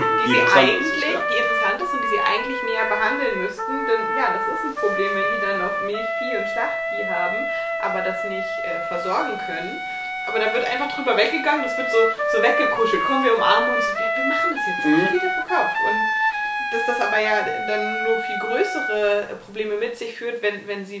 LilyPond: \new Staff \with { instrumentName = "trumpet" } { \time 4/4 \tempo 4 = 101 a'8 b'8 cis''4 d''4 cis''4 | b'2 a'2 | d''2 e''2~ | e''2.~ e''8 fis''8~ |
fis''2.~ fis''8 e''8~ | e''8 d''4 cis''4 d''4 e''8~ | e''8 gis''4 fis''8 gis''8 a''4 gis''8~ | gis''4 fis''2. | }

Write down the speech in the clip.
die, Die sie eigentlich, ja. die interessant ist und die sie eigentlich näher behandeln müssten. Denn ja, das ist ein Problem, wenn die dann noch Milchvieh und Schlachtvieh haben, aber das nicht äh, versorgen können. Aber da wird einfach drüber weggegangen, das wird so, so weggekuschelt. Komm, wir umarmen uns, wir, wir machen das jetzt Mhm. wieder pro Kopf. Und dass das aber ja dann nur viel größere Probleme mit sich führt, wenn, wenn sie